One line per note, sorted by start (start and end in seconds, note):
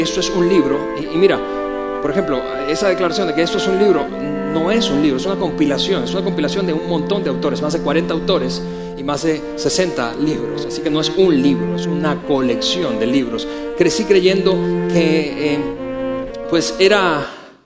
0.00 1.03 A3
0.00 1.01 E4
0.00 1.01 A4
0.00 1.02 C5
1.01 2.05 B3
1.01 2.03 D4
1.01 3.04 G4
1.01 2.07 D5
2.03 9.15 C4
2.03 3.07 C4
2.03 3.07 E5
3.04 4.06 A3
3.04 4.06 A4
3.04 4.09 F5
4.06 5.08 G3
4.06 5.07 A#4
4.06 5.09 E5
5.07 9.16 F3
5.07 9.14 A4
5.07 17.26 F5
9.17 10.18 A#3
9.17 9.68 D4
9.17 11.21 A#4
9.68 10.19 D#4
10.18 10.69 D3
10.18 12.21 F4
10.70 11.19 D#3
11.19 12.20 F3
11.19 12.20 A4
12.20 13.22 A3
12.20 13.22 C4
12.20 13.22 C5
13.22 14.24 A#3
13.22 13.74 D4
13.22 14.26 A#4
13.75 14.25 D#4
14.25 15.24 F3
14.25 15.26 F4
14.25 15.26 A4
15.24 16.26 A#2
15.24 15.76 C#4
15.24 15.76 A#4
15.76 16.27 C4
15.76 16.27 C5
16.27 17.26 A#3
16.27 17.26 C#5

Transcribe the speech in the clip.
esto es un libro, y, mira, por ejemplo, esa declaración de que esto es un libro, no es un libro, es una compilación, es una compilación de un montón de autores, más de 40 autores y más de 60 libros, así que no es un libro, es una colección de libros. Crecí creyendo que, eh, pues era,